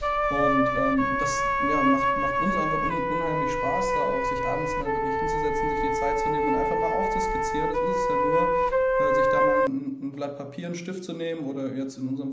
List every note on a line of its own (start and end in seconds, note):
0.00 0.97 D5
0.97 2.89 C#5
2.89 4.83 B4
4.84 7.73 A4
7.73 8.70 B4
8.71 9.67 C5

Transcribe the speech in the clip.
Und ähm, das ja, macht, macht uns einfach un, unheimlich Spaß, da auch sich abends mal wirklich hinzusetzen, sich die Zeit zu nehmen und einfach mal aufzuskizzieren. Das ist es ja nur, sich da mal ein, ein, Blatt Papier, einen Stift zu nehmen oder jetzt in unserem